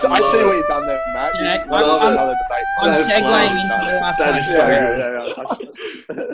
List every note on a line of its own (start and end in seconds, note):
0.00 0.81 D5
0.81 1.64 E5
1.66 2.49 F#5
2.50 4.98 G5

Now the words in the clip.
I see what you've done there, Matt. You- I'm- I'm- another debate. I'm segueing into the last That one. yeah, yeah, yeah, yeah.